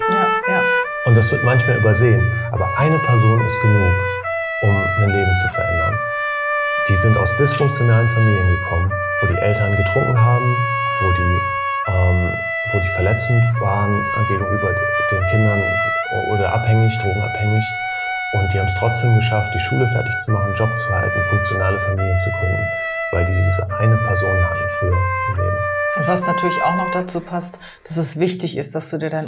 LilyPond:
\new Staff \with { instrumentName = "trumpet" } { \time 4/4 \tempo 4 = 71 a'8 b'8 d''2 cis''4 | b'4 e''4 fis''8 e''8 d''4~ | d''4 cis''4. d''8 e''4 | cis''2 e''2 |
cis''4 d''4 e''4 fis''4~ | fis''1 | d''2 e''2 | d''4. c''8 d''4 c''4 | }